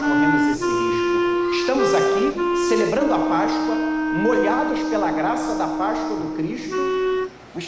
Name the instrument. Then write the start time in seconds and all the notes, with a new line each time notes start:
clarinet
0.00 D4
0.58 F4
1.75 G4
2.34 F4
2.92 D#4
6.68 F#4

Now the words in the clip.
corremos esse risco. Estamos aqui celebrando a Páscoa, molhados pela graça da Páscoa do Cristo, mas